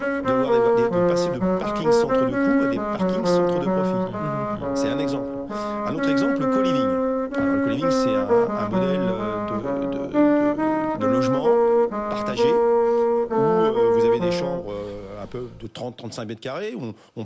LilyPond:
\new Staff \with { instrumentName = "bassoon" } { \time 4/4 \tempo 4 = 131 cis'8 c'8 ais4 f4 fis8 gis8 | ais8 c'8 cis'4 gis8 fis8 f4 | fis4 gis4 cis2 | gis4 cis'4 c'2 |
cis'4 c'4 ais8 gis8 fis4 | gis4 cis4 d'4 dis'4 | c'4 ais4 gis4 ais4~ | ais4 a4 ais4 f4 | }